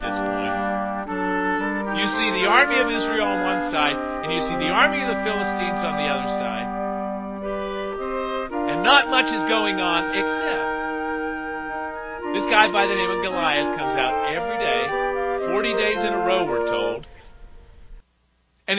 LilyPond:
<<
  \new Staff \with { instrumentName = "flute" } { \time 4/4 \tempo 4 = 113 g'2 a'4 ais'4 | c''4 d''8 dis''8 f''4 dis''4~ | dis''4 d''2.~ | d''2. dis''4 |
f''4 g''2.~ | g''2~ g''8 gis''8 ais''4~ | ais''4 gis''4 g''4 f''4 | g''8 f''8 dis''4 f''4 d''4 | }
  \new Staff \with { instrumentName = "oboe" } { \time 4/4 d'2 a'4. g'8~ | g'8 f'4 g'8 gis'4 g'4~ | g'1~ | g'2 b'4 c''4 |
ais'1~ | ais'1 | d''4 dis''8 ais'4 c''8 d''4~ | d''4 c''2 ais'4 | }
  \new Staff \with { instrumentName = "clarinet" } { \time 4/4 ais2 d'4. dis'8~ | dis'8 f'8 d'2. | c'2 b2~ | b2 g'2 |
f'4 dis'2.~ | dis'2. f'4~ | f'4 dis'8 f'8 g'8 a'8 ais'8 gis'8 | g'2 f'2 | }
  \new Staff \with { instrumentName = "bassoon" } { \time 4/4 g,4 g4 fis4 g4 | a4 ais4 b4 c'4 | dis8 f8 g2.~ | g2. c'4 |
d'4 dis'2 dis4~ | dis2 dis'4 d'4 | ais4 c'8 d'8 dis'4 ais4 | b4 c'8 ais8 a4 ais4 | }
>>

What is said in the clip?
this point, you see the army of Israel on one side, and you see the army of the Philistines on the other side. And not much is going on except this guy by the name of Goliath comes out every day, 40 days in a row, we're told, and